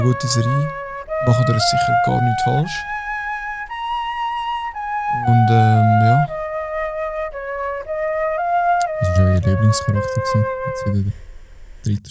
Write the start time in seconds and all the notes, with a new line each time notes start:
0.00 C#5
1.07 D#5
1.59 F5
2.08 F#5
2.62 G#5
3.68 A#5
4.73 G#5
5.23 F#5
5.74 F5
6.27 D#5
7.32 C#5
7.85 D#5
8.37 F5
8.86 D#5
9.42 C#5
9.94 C5